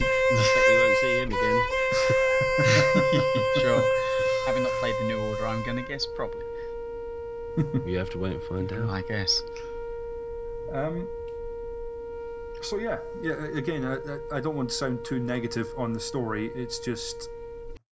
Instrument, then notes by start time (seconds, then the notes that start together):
violin
0.00 C5
1.31 B4
1.70 C5
5.90 A#4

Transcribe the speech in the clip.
it- I bet we won't see him again. sure. Having not played the new order, I'm going to guess probably. You have to wait and find out. I guess. Um, so yeah, yeah. Again, I, I- I don't want to sound too negative on the story. It's just